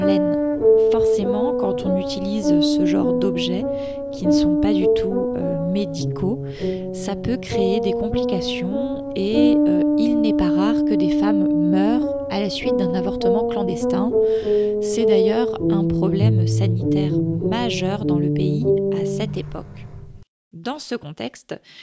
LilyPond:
\new Staff \with { instrumentName = "tuba" } { \time 4/4 \tempo 4 = 100 d'4 a4 b4 cis'4 | d'4 b4 cis'4 d'4 | a8 b8 cis'4 cis4 fis4~ | fis8 ais4 b4 cis'4 d'8~ |
d'1 | cis'4 b4 ais4 b8 a8 | gis4 a4 e4 a,4 | d8 e8 fis4 d4 g4 | }